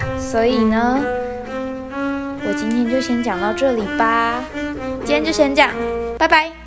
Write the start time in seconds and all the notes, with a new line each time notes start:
0.00 C4
0.48 A3
0.98 B3
1.46 C4
1.90 C#4
2.39 D4
2.84 E4
3.29 F4
3.84 D4
4.27 D#4
4.52 D4
4.77 C4
5.03 A#3
5.22 G#3
5.71 A#3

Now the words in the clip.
所以呢，我今天就先讲到这里吧。今天就先这样，拜拜。